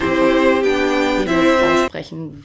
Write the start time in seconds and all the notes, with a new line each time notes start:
0.00 C4 E4 G4 C5
0.63 B3 D4 G5
1.26 C4 E4 C5 E5
1.59 F4